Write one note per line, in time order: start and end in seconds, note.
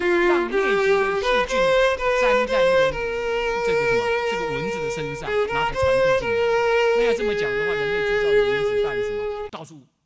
0.00 0.48 F4
0.51 1.22 G4
1.22 1.46 B4
1.48 1.97 C5
1.98 2.46 B4
2.47 2.91 C5
2.91 5.23 A#4
5.25 5.47 G#4
5.47 5.72 A#4
5.74 6.20 C5
6.20 7.18 A#4
7.18 9.49 G#4